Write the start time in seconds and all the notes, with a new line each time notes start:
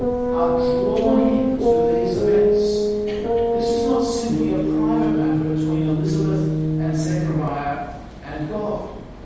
0.00 B3
1.04 C4
1.61 A#3
2.15 G#3
3.23 A#3
4.29 D#3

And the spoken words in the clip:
are drawn into these events. This is not simply a private matter between Elizabeth and Zechariah and God.